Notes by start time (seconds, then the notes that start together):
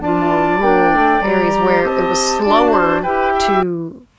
0.00 D4 F4 D5 A5
0.61 A#3 D4 G5
0.92 A3
1.20 G3 G4 A#5
1.81 C4 D#5 A5
2.42 D4 F#4 D5
2.71 C5
3.02 E4 G4 B4 G5
3.35 E5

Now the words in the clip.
more rural areas, where it was slower to